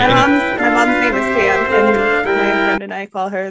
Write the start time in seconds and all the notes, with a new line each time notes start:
0.00 B3 D4 B4 G5
0.28 C#4 E4
0.57 D4 F4 A4 F5
0.86 B4
1.10 C4 G4 C5 E5
1.40 A#3
1.66 A3 C4 F5
1.97 D4
2.23 G3 E4 A#4 G5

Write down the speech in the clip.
my any- mom's my mom's name is Pam, and my friend and I call her